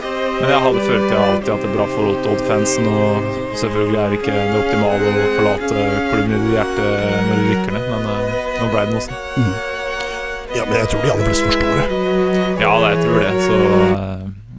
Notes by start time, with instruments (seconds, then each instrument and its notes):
0.00 cello C4, viola G4, violin C5 D#5
0.71 cello G3, violin B4 D5
1.27 viola F4
1.41 cello C3, viola D#4, violin G4 C5
3.50 cello G#3, violin G#4
4.20 cello C#4, viola C#4, violin F5
4.88 viola G#3, cello C4, violin F#5
5.59 cello C#4, viola C#4, violin F5
6.26 cello A#3, violin F#4 F#5
6.99 cello F#3, viola F#4, violin A#4
7.67 cello B3, violin B4 D#5
9.07 cello A#3, violin C#5 F#5
10.47 cello B3, violin B4 D#5
10.82 cello A#3
11.15 cello G#3, viola E4, violin E5
11.86 cello F#3, viola F#4, violin D#5
12.55 cello E3, viola G#4, violin C#5
13.24 cello F#3, viola F#4, violin A#4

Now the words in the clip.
men jeg hadde følt jeg alltid hatt et bra forhold til Odd-fansen, og selvfølgelig er det ikke det optimale å forlate klubben i ditt hjerte når det rykker ned, men nå ble det noe sånn. Mm. Ja, men jeg tror de aller fleste forstår det. Ja da, jeg tror det, så